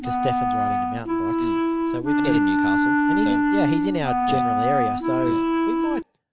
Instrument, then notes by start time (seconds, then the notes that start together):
clarinet
0.00 B3
1.05 E4
2.02 D4
4.01 B3
5.00 E4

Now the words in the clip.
because Stefan's right into mountain bikes, Mm. so we've And got he's a- in Newcastle. and he's so- in, yeah, he's in our general area, so Yeah. we might